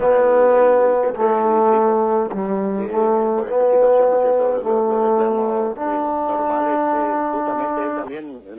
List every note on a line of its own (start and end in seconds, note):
0.00 1.14 B3
1.15 2.31 A3
2.32 2.88 G3
2.88 3.46 A3
3.46 4.60 B3
4.60 5.75 A3
5.75 8.06 D4